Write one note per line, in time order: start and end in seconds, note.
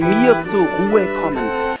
0.00 0.44 E3
0.00 0.42 E4
0.00 0.43 G4
0.00 0.45 B4
0.42 0.89 F#3
0.42 1.32 D4
0.42 0.90 A4
0.42 0.89 D5
0.89 1.33 G3
0.89 1.34 B4
0.89 1.34 E5
1.33 1.76 A3
1.33 1.76 C4
1.33 1.76 A4
1.33 1.76 F#5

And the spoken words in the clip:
mir zur Ruhe kommen.